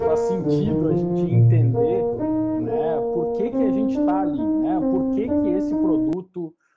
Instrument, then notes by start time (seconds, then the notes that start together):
tuba
0.00 A#3
0.42 D3
0.65 D#3
0.88 F3
1.30 A#2
1.73 A#3
2.19 D#4
2.66 A#3
3.52 C4
3.95 D4
4.37 D#4
4.80 C4
5.27 D4
5.70 D#4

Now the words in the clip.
Faz sentido a gente entender né, por que, que a gente está ali, né? por que, que esse produto,